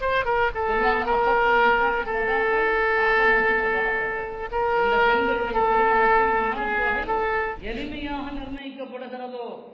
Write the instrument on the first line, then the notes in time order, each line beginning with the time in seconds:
oboe
0.00 C5
0.24 A#4
0.54 A4
1.05 A#4
2.05 A4
4.51 A#4
5.53 A4
6.55 G#4
7.06 A4